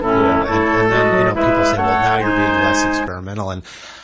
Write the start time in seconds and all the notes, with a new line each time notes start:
0.00 A2 C#4 E4 A4
0.43 A3 E4 A4 C#5
0.87 G#3 F#4 D#5
1.10 F#3
1.32 G#3 E4 B4 E5
1.76 A3 A4 C#5 F#5
2.19 G#3 D#4 C5 G#5